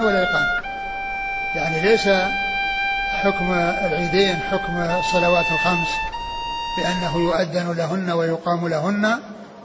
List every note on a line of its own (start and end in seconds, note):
0.00 0.61 F5
0.63 4.88 G5
4.88 6.11 A5
6.12 7.34 A#5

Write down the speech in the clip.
ولا إقامة. يعني ليس حكم العيدين حكم الصلوات الخمس بأنه يؤذن لهن ويقام لهن